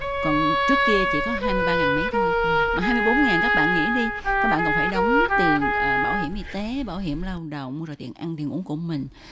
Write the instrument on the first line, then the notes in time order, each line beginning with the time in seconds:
oboe
0.00 C#5
1.41 B4
2.12 A#4
2.80 G#4
4.24 G4
4.57 G#4
4.94 A#4
5.28 G4
5.59 G#4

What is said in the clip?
Còn trước kia chỉ có 23 ngàn mấy thôi. Mà 24 ngàn các bạn nghĩ đi Các bạn còn phải đóng tiền ờ, bảo hiểm y tế, bảo hiểm lao động Rồi tiền ăn, tiền uống của mình.